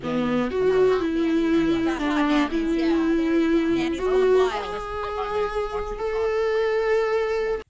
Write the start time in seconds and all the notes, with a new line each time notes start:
0.02 B3
0.50 F#4
1.00 E4
1.98 D4
2.50 E4
3.98 F#4
4.50 G#4
5.98 A4